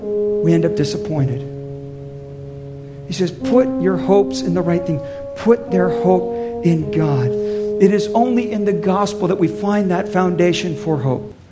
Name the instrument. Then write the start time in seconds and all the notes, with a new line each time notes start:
tuba
0.00 G#3
1.17 C#3
3.40 C4
4.54 C#4
5.67 A#3
6.81 G#3